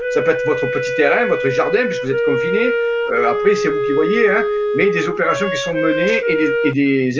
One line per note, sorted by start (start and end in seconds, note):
0.00 2.07 B4
2.09 3.13 A#4
3.13 5.20 G#4
5.22 5.72 C#5
5.72 6.21 C5
6.21 6.73 A#4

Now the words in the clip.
Ça peut être votre petit terrain, votre jardin, puisque vous êtes confiné. Euh, après, c'est vous qui voyez, hein, mais des opérations qui sont menées et des,